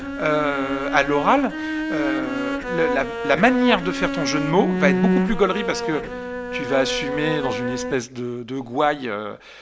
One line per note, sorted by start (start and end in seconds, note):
0.00 1.50 C#4
1.50 2.24 D#4
2.24 2.62 C#4
2.62 3.00 B3
3.00 3.38 A#3
3.40 3.78 B3
3.79 4.55 C#4
4.57 5.28 F#3
5.28 6.03 A#3
6.06 7.95 B3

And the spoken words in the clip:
euh, à l'oral, euh, la, la manière de faire ton jeu de mots va être beaucoup plus gaulerie parce que tu vas assumer dans une espèce de, de gouaille euh,